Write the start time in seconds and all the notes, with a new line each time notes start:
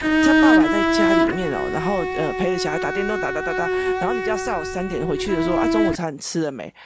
0.01 D#4
0.62 E4
1.30 F#4
5.27 E4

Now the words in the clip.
他爸爸在家里面哦，然后呃陪着小孩打电动，打打打打，然后你就要下午三点回去的时候啊，中午餐吃了没？